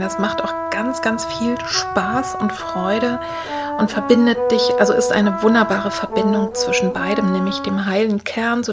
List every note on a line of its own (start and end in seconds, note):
0.00 1.73 E4
1.73 2.58 F#4
2.58 3.45 E4
3.46 3.90 D4
3.91 4.33 C#4
4.33 5.20 B3
5.22 6.08 E4
6.08 6.51 A3
6.51 6.94 B3
6.97 7.82 C#4